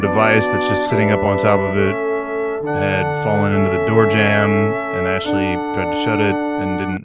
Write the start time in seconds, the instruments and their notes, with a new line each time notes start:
0.00 tuba B3, trombone D4, horn F#4, trumpet D5
0.89 tuba G3, horn B4, trumpet E5
1.74 tuba A3, trombone C#4, horn A4
2.61 tuba D3, trombone D4, trumpet F#5
3.50 tuba A3, trombone C#4, trumpet E5
5.22 trombone D4, tuba D4, trumpet F#5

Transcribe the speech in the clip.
device that's just sitting up on top of it had fallen into the door jamb and Ashley tried to shut it and didn't